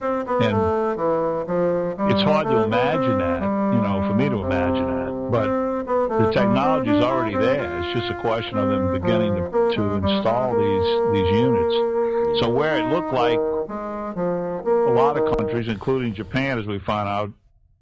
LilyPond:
\new Staff \with { instrumentName = "bassoon" } { \time 4/4 \tempo 4 = 123 c'8 b8 a4 e4 f4 | g4 a8 b8 c'4 g4~ | g4 c2 c'4 | b8 a8 g8 c'8 d'8 e'8 c'8 f'8~ |
f'4. c'4 f4 ais8 | gis8 g8 gis8 ais2~ ais8~ | ais2 dis'4 dis4 | gis4 f4 ais4 dis4 | }